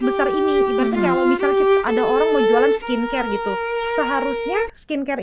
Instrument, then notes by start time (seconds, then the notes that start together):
violin
0.00 G4
0.95 F4
1.39 G4
1.86 A4
2.80 A#4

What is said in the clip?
besar ini. Ibaratnya Mhm. kalau misalnya kita, ada orang mau jualan skincare gitu. Seharusnya skincare